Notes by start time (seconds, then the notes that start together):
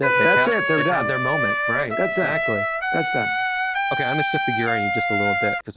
0.02 B4
0.46 C#5
0.93 D5
1.90 E5
2.81 F#5
3.75 G5
4.66 F5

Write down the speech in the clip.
it. They've That's had- it. They're done. Had their moment. Right. That's done. exactly. That's done. Okay, I'm going to shift the gear on you just a little bit because